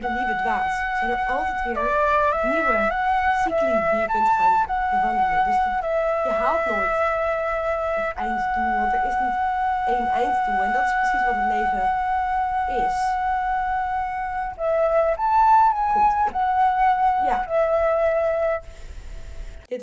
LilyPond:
\new Staff \with { instrumentName = "flute" } { \time 4/4 \tempo 4 = 103 fis''2. d''4 | e''4 fis''4 e''4 a''4 | fis''2 e''2~ | e''2 fis''2~ |
fis''1~ | fis''1~ | fis''4 e''4 a''4 gis''4 | fis''2 e''2 | }